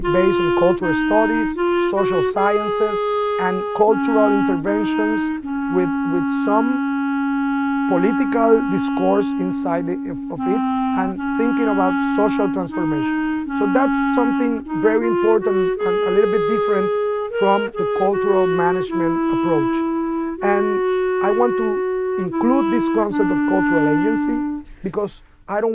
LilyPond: \new Staff \with { instrumentName = "clarinet" } { \time 4/4 \tempo 4 = 78 f'4 dis'4 f'8 fis'8 gis'4~ | gis'4 cis'4 dis'4 cis'4~ | cis'1~ | cis'4. c'4 cis'4.~ |
cis'8 dis'4 cis'4. dis'8 f'8 | fis'8 gis'2 ais'8 gis'8 fis'8~ | fis'8 e'2 fis'4.~ | fis'4 e'4 d'2 | }